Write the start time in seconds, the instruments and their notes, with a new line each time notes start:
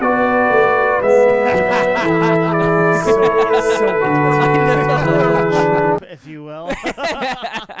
0.00 tuba B3, trombone F#4, horn B4, trumpet D5
0.49 tuba A3
1.01 tuba G#3, trombone B3, trumpet E5
1.52 tuba F#3
2.01 tuba E3, trombone E4, horn A4
2.48 horn G#4, trumpet D5
3.02 tuba A3, horn A4, trumpet C#5
3.49 trumpet B4
4.01 tuba D3, trombone F#4
5.02 tuba E3, trombone E4, horn G#4
5.50 trombone D4